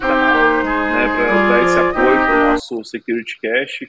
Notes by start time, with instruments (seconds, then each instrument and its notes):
0.00 bassoon C4, clarinet D#4, oboe G4, flute C5
0.32 bassoon A#3
0.62 bassoon G#3, oboe G#4
1.27 bassoon G3, clarinet F4, flute D5
1.60 bassoon F3
1.91 bassoon C4, clarinet D#4, oboe G4, flute D#5
2.26 bassoon A#3, clarinet D4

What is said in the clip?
canal né, para dar esse apoio para o nosso Security Cash.